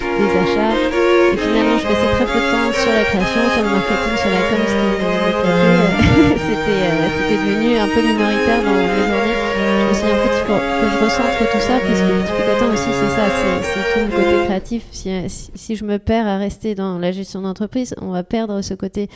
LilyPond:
<<
  \new Staff \with { instrumentName = "violin" } { \time 4/4 \tempo 4 = 132 ais'4. c''8 cis''4 dis''4~ | dis''4 f''4 g''4 gis''4 | f''2 dis''2 | f''2 g''2~ |
g''4 ais''4 gis''4 f''4~ | f''4 dis''2 f''4~ | f''2 dis''2 | f''2 g''4 f''4 | }
  \new Staff \with { instrumentName = "violin" } { \time 4/4 f'2 ais'4 gis'8 ais'8 | c''4 cis''2 dis''4 | cis''2. c''4~ | c''4 ais'2.~ |
ais'2 gis'2 | cis''2 c''4 cis''4~ | cis''2. c''4 | cis''2. c''4 | }
  \new Staff \with { instrumentName = "viola" } { \time 4/4 cis'4. dis'8 f'4 dis'4 | gis'2 ais'4 gis'4~ | gis'4 ais'2 gis'4~ | gis'4 d'4 dis'2~ |
dis'2. cis'8 dis'8 | ais'2 gis'2~ | gis'4 ais'2 gis'4~ | gis'2 ais'4 f'4 | }
  \new Staff \with { instrumentName = "cello" } { \time 4/4 ais2. c'4 | gis4 cis'4 c'8 ais8 c'4 | cis'8 c'8 ais8 gis8 g4 gis4 | f4 ais4 dis2~ |
dis4 dis'4 c'4 cis'8 c'8 | ais8 gis8 g4 gis4 cis'4~ | cis'8 c'8 ais8 gis8 fis4 gis4 | cis4 c'4 ais4 gis4 | }
>>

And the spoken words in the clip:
des achats. Et finalement, je passais très peu de temps sur la création, sur le marketing, sur la com, ce qui m'éclatait. Mm. c'était, euh, c'était devenu un peu minoritaire dans mes journées. Je me suis dit, en fait, il faut que je recentre tout ça parce que Petit Picotin aussi, c'est ça, c'est, tout le côté créatif. Si, si, je me perds à rester dans la gestion d'entreprise, on va perdre ce côté